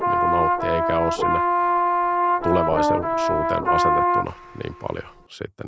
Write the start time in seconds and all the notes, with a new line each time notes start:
0.00 F4
0.59 E4
1.21 F4
2.41 E4
2.74 D4
3.01 E4
3.65 F4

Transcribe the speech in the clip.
niin kuin nauttia, eikä ole sinne tulevaisuuteen asetettuna niin paljon sitten